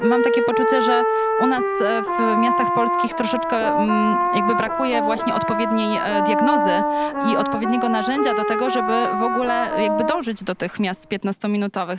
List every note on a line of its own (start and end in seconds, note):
0.00 0.51 A#4
0.51 1.54 A4
1.56 2.07 G4
2.07 3.09 F4
3.09 3.61 E4
3.63 3.87 D4
3.87 4.65 F4
4.68 4.91 E4
4.91 5.17 D4
5.18 6.08 E4
6.08 7.12 D4
7.12 7.62 C#4
7.62 8.14 F#4
8.16 8.65 G#4
8.65 9.43 F#4
9.46 9.69 E4
9.69 10.21 D#4